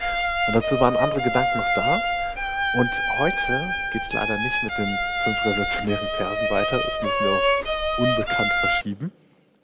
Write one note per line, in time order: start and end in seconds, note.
0.00 0.59 F5
0.60 1.17 D#5
1.17 2.35 F5
2.35 4.10 G5
4.10 4.68 G#5
4.68 5.86 F5
5.88 7.04 D#5
7.04 7.63 C#5
7.65 8.24 D#5
8.26 8.82 F5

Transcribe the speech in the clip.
Und dazu waren andere Gedanken noch da. Und heute geht es leider nicht mit den fünf revolutionären Versen weiter. Das müssen wir auf unbekannt verschieben